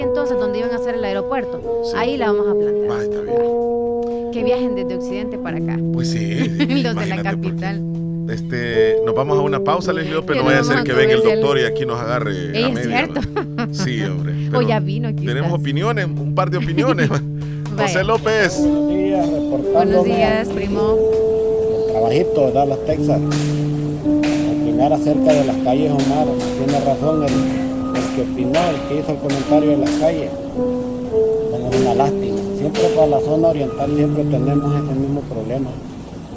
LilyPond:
\new Staff \with { instrumentName = "tuba" } { \time 4/4 \tempo 4 = 55 b4. ais8 gis4 ais4 | b4 e2. | a8 g8 fis8 d8 a4 d4~ | d1~ |
d4 d'4 g4 a4~ | a4 d4 d'4 c'4 | b4 c'4 cis'4 d'8 cis'8 | b8 a8 g4 a4 d4 | }